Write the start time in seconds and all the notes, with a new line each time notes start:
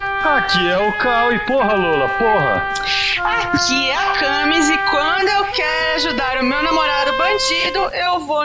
0.00 G4
0.78 G#4
1.58 G4
3.16 F4
3.94 G4
5.51 B4
6.30 C5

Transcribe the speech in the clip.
Aqui é o Cal e porra, Lula, porra. Aqui é a Camis e quando eu quero ajudar o meu namorado bandido, eu vou